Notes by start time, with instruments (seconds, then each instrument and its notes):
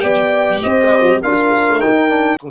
0.00 tuba B3, trombone G4, horn D5, trumpet G5
0.62 tuba C4, horn C5, trumpet D#5
1.21 tuba D4, trombone F4, horn A#4, trumpet F5
1.79 tuba D#4, trombone D#4, trumpet G5
2.08 trombone D4